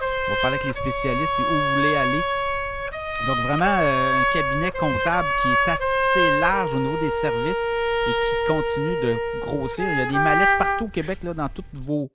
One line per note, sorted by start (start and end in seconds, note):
0.00 0.72 C5
0.75 2.91 C#5
2.91 3.62 D#5
3.62 4.71 C#5
4.73 5.10 C5
5.11 5.79 C#5
5.79 6.51 C5
6.53 9.78 A#4
9.78 10.13 G#4
10.13 10.85 G4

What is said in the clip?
On va parler avec les spécialistes, puis où vous voulez aller. Donc, vraiment, euh, un cabinet comptable qui est assez large au niveau des services et qui continue de grossir. Il y a des mallettes partout au Québec, là, dans toutes vos